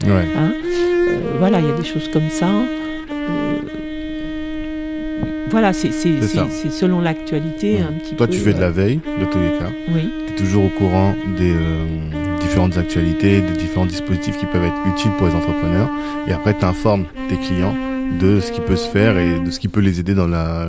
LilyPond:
\new Staff \with { instrumentName = "viola" } { \time 4/4 \tempo 4 = 98 dis'4 f'4 ais4 dis'4~ | dis'4 d'4 dis'2~ | dis'1~ | dis'2~ dis'8. d'4 dis'16~ |
dis'2.~ dis'8. d'16~ | d'8. dis'2 d'4~ d'16~ | d'1 | c'2 ais4 c'4 | }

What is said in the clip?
Ouais. Hein. Voilà, il y a des choses comme ça. Euh, voilà, c'est selon l'actualité Ouais. un petit Toi, peu. tu fais de euh, la veille, de tous les cas. Oui. Tu es toujours au courant des euh, différentes actualités, des différents dispositifs qui peuvent être utiles pour les entrepreneurs. Et après, tu informes tes clients de ce qui peut se faire et de ce qui peut les aider dans la,